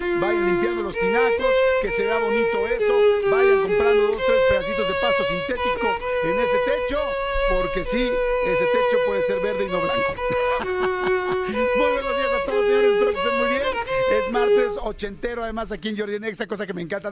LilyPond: \new Staff \with { instrumentName = "violin" } { \time 4/4 \tempo 4 = 130 f'2 ais'4 c''4 | ais'2 gis'4 g'4 | gis'4 c''4 cis''2 | b'8 ais'8 b'2 cis''4~ |
cis''4 b'2.~ | b'4 cis''4 b'4 fis'4~ | fis'4 b'4 cis''4 gis'4~ | gis'8 cis''4 c''16 ais'16 c''4 gis'4 | }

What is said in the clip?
vayan limpiando los tinacos, que se vea bonito eso. Vayan comprando dos, tres pedacitos de pasto sintético en ese techo porque sí, ese techo puede ser verde y no blanco. muy buenos días a todos, señores. Espero que estén muy bien. Es martes ochentero, además, aquí en Jordi Nexa, cosa que me encanta.